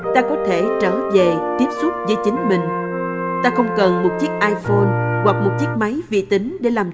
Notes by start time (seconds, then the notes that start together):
0.00 G3 A#3 G4 D#5
0.58 A3 C4
1.16 A#3 D4 F4 D5
1.76 F4 A#4
2.32 F3 C5
2.89 C4
3.48 F4 A4
4.05 D#4
4.63 A#2 D4 F4 A#4